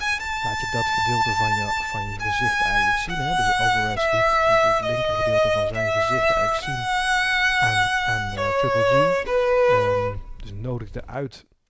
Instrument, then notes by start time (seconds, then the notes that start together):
violin
0.00 G#5
0.19 A5
2.19 G#5
3.09 F#5
3.96 E5
4.82 D#5
5.74 E5
6.61 F#5
8.36 C#5
9.26 B4